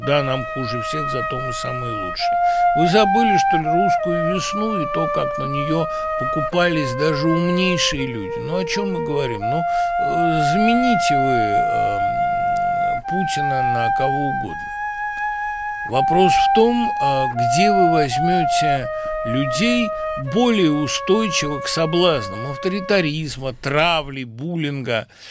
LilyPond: \new Staff \with { instrumentName = "flute" } { \time 4/4 \tempo 4 = 83 dis''2. f''4 | g''4 f''8 dis''8 d''2 | dis''4 c''2 ais'4~ | ais'4 f''2.~ |
f''2 g''2 | gis''2 g''4 gis''4 | f''4 fis''8 f''8 dis''2 | cis''1 | }